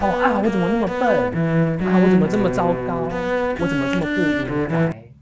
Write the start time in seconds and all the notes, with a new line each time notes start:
0.00 B3
0.45 A#3
0.87 B3
1.34 E3
1.80 F#3
2.24 B2
3.10 B3
3.59 C#4
4.02 D4
4.48 D3
4.69 E3